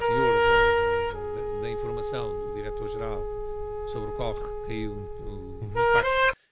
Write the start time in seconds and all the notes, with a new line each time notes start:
0.00 A#4
1.13 G#4
5.75 A#4
6.03 C5